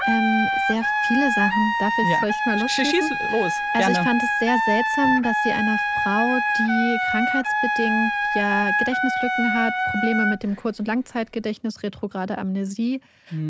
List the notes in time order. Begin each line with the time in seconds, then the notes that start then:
0.00 G5
0.80 G#5
1.50 A#5
2.28 G#5
4.45 A5
5.23 G#5
6.68 F#5
7.43 G#5
8.91 F#5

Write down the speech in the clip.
Ähm, sehr viele Sachen. Darf ich ja. euch mal los? Schieß los. Gerne. Also ich fand es sehr seltsam, dass sie einer Frau, die krankheitsbedingt ja Gedächtnislücken hat, Probleme mit dem Kurz- und Langzeitgedächtnis, retrograde Amnesie, mhm.